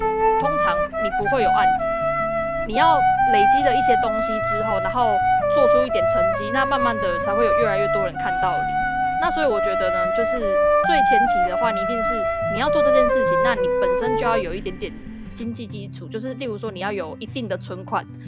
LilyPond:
\new Staff \with { instrumentName = "flute" } { \time 4/4 \tempo 4 = 133 a'4 d''4 e''8 fis''16 g''16 fis''4 | e''2 fis''4 g''4 | fis''4 e''2 fis''4 | d''4 e''4 cis''2 |
d''4 e''4 fis''2~ | fis''4 e''2 d''4 | g''4 f''8 e''2~ e''8 | d''4 c''4 b'4 a'8 b'16 c''16 | }